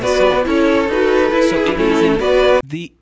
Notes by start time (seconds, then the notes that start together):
0.00 B3 F#4 B4 D5
0.43 C#4 E4 A4 C#5
0.88 D#4 F#4 B4
1.31 E4
1.53 G#4
1.64 D4
1.72 A3 C#4 E4 A4
2.18 B3 F#4 B4 D5